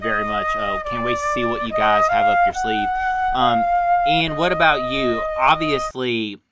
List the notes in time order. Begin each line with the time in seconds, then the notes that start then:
0.00 D#5
0.84 D5
1.70 D#5
2.09 F5
2.53 F#5
3.38 F5
4.26 D#5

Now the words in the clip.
very much. Uh, can't wait to see what you guys have up your sleeve. Um, and what about you? Obviously,